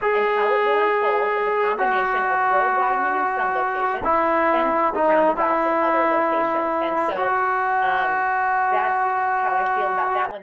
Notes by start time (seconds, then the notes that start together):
0.01 G#4
1.77 F#4
4.04 E4
4.94 D#4
5.36 E4
7.16 F#4